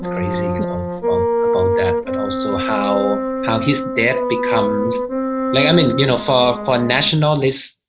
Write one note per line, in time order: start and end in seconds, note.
0.00 1.01 F3
1.01 2.02 A#3
2.03 4.07 C4
4.07 5.08 B3
5.08 6.09 C4
6.09 7.10 G#3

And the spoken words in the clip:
crazy about, about about that, but also how how his death becomes like I mean, you know, for for nationalist